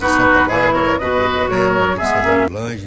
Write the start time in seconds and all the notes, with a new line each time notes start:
0.00 B3 D#4 F#4 B4
0.48 E3 E4 G#4
0.73 A#4 C#5
0.98 B2 F#4 B4 D#5
1.49 F#3 A#4 C#5
1.96 G#3 B3 G#4 E5
2.23 A#3 C#4